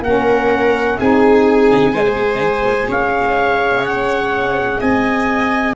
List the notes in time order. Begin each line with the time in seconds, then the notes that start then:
0.00 A#3 C#4 A#4 F#5
0.98 C4 D#4 G#4 G#5
1.92 G#3 G#4 C5
2.88 C#4 C#5 F5
3.85 F#5
4.80 C4 D#5 G#5